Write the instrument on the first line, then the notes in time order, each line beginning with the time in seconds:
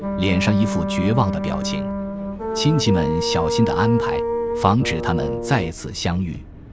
bassoon
0.00 G3
2.38 A3
2.84 A#3
4.78 A#2